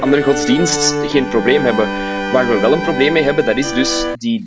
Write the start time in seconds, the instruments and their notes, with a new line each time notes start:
0.00 viola D4, cello D4, violin A4 F#5
0.56 cello D3
1.09 cello G3, violin B4 G5
3.60 cello B3, viola E4, violin D5